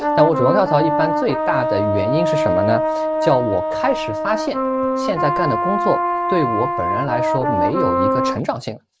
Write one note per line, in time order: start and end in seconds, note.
0.00 0.32 D4
0.32 0.63 C4
0.63 1.28 D4
1.30 4.51 D#4
4.51 5.16 C4
5.16 7.08 F4
7.08 7.40 D#4
7.42 7.72 D4
7.72 8.36 C4